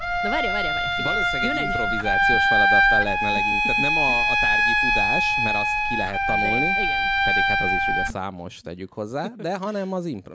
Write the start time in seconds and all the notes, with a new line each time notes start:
0.00 F5
2.04 G5
3.05 G#5
6.12 G5